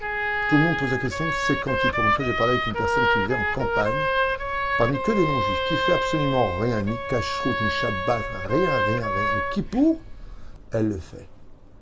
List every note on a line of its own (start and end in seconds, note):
0.00 1.09 G#4
1.10 1.65 C#5
1.66 1.92 C5
1.92 2.19 D5
2.19 2.73 D#5
2.74 3.28 A#4
3.29 3.56 G#4
3.59 3.84 A#4
3.84 4.38 C5
4.38 4.92 C#5
4.92 6.83 C5
6.86 8.48 C#5
8.48 9.01 C5
9.01 9.56 C#5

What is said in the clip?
Tout le monde pose la question, c'est quand Kippour? Une fois, j'ai parlé avec une personne qui vivait en campagne, parmi que des non-juifs, qui fait absolument rien, ni cacheroute, ni shabbat, rien, rien, rien. Mais qui pour, elle le fait.